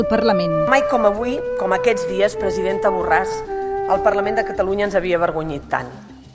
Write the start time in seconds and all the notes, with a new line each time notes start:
0.00 D5
1.19 B4
2.31 A4
3.46 G4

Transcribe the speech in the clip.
al Parlament. Mai com avui, com aquests dies, presidenta Borràs, el Parlament de Catalunya ens havia avergonyit tant.